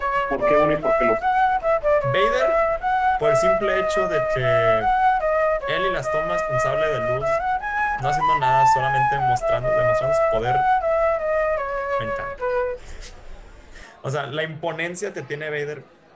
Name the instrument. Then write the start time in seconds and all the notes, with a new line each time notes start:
flute
0.00 C#5
0.39 D5
0.82 E5
1.21 F#5
1.61 E5
1.81 D5
2.00 C#5
2.39 E5
2.80 F#5
3.21 E5
3.60 D#5
4.40 E5
4.80 F#5
5.20 D#5
5.60 C#5
6.01 D#5
7.21 E5
7.39 F#5
7.60 G#5
8.00 F#5
8.19 B5
8.40 A5
8.79 G#5
9.18 F#5
9.40 E5
9.61 D#5
10.01 E5
10.42 F#5
10.81 E5
11.19 D#5
11.57 C#5
12.39 B4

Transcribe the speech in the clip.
¿Por qué uno y por qué el otro? Vader, por el simple hecho de que él y las tomas con sable de luz no haciendo nada, solamente mostrando, demostrando su poder, me encanta. O sea, la imponencia que tiene Vader